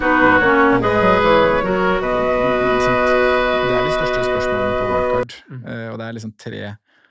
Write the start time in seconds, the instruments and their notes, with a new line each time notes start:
0.00 bassoon B3, clarinet D#4, oboe F#4, flute B4
0.38 bassoon A#3, clarinet C#4, flute C#5
0.80 bassoon G#3, clarinet G#4, oboe B4, flute D#5
1.00 bassoon F#3
1.22 bassoon E3, flute C#5
1.62 bassoon F#3, clarinet F#4, oboe A#4
1.99 bassoon B2, oboe B4, flute D#5
4.87 bassoon B3